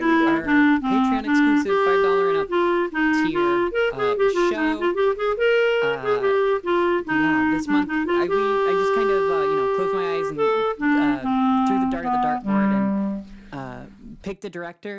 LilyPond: \new Staff \with { instrumentName = "clarinet" } { \time 4/4 \tempo 4 = 145 e'4 d'4 c'4 d'4 | g'2 f'4 dis'4 | f'4 ais'8 gis'8 g'8 f'8 dis'8 f'8 | g'8 gis'8 ais'4. gis'8 g'4 |
f'4 dis'4. d'8 dis'8 f'8 | g'1~ | g'4 a'4 d'4 c'4~ | c'4 b4 g2 | }